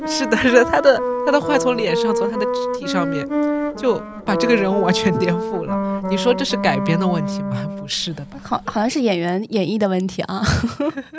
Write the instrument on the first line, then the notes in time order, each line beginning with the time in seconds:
bassoon
0.00 D#4
0.46 E4
0.94 B3
1.39 E3
1.86 A#3
2.31 B3
2.80 C#4
3.28 D4
3.74 G#3
4.25 E3
4.68 A3
5.66 G3
6.01 F#3
6.48 G3